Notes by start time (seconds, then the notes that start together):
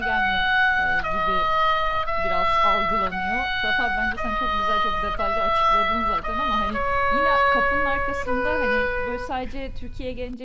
0.00 F#5
1.03 D#5
2.06 E5
3.11 F#5
4.16 D#5
5.18 E5
6.23 D#5
6.73 C#5
8.26 B4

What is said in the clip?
gelmiyor e, gibi biraz algılanıyor. Fırat abi bence sen çok güzel çok detaylı açıkladın zaten ama hani yine kapının arkasında hani böyle sadece Türkiye'ye gelince